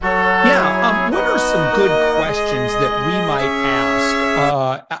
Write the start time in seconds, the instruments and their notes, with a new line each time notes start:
0.01 bassoon F#3, trombone F#4, oboe A4, violin C#5
0.55 trombone E4, oboe G#4
1.11 bassoon B3, trombone D#4, oboe F#4, violin D#5
1.71 bassoon A#3
2.24 bassoon G#3, trombone G#4, oboe D#5
3.38 bassoon C#4, oboe C#5, violin E5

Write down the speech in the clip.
Yeah. Um, what are some good questions that we might ask? Uh,